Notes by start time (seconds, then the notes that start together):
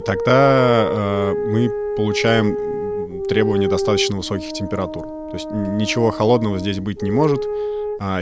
0.00 A#4
1.02 G#4
3.09 G4
4.14 D#4
6.96 G#4